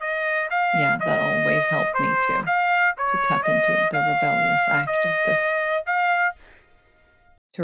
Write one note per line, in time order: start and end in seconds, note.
0.00 0.49 D#5
0.50 0.99 F5
1.00 1.93 D#5
1.93 2.42 C5
2.46 2.95 F5
2.97 3.43 C#5
3.43 3.91 D#5
3.93 4.86 F5
4.86 5.84 D#5
5.86 6.35 F5